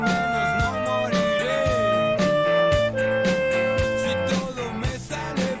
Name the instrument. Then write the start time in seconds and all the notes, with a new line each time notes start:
clarinet
0.00 F5
0.71 D#5
1.08 D5
1.46 D#5
2.17 D5
2.93 C5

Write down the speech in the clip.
menos no moriré. Si todo me sale